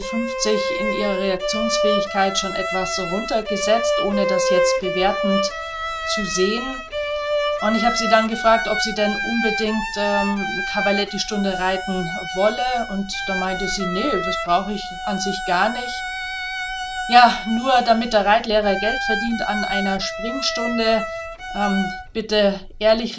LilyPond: \new Staff \with { instrumentName = "violin" } { \time 4/4 \tempo 4 = 87 c''2 d''4 e''4~ | e''4 d''4 c''4 d''4 | e''2 d''4 e''4 | fis''4 g''4 a''4 g''4 |
fis''2. g''8 fis''8 | e''4 fis''2.~ | fis''2. g''4 | fis''4 e''2 fis''4 | }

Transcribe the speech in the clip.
50 in ihrer Reaktionsfähigkeit schon etwas runtergesetzt, ohne das jetzt bewertend zu sehen. Und ich habe sie dann gefragt, ob sie denn unbedingt ähm, Cavaletti-Stunde reiten wolle. Und da meinte sie, nee, das brauche ich an sich gar nicht. Ja, nur damit der Reitlehrer Geld verdient an einer Springstunde. Ähm, bitte ehrlich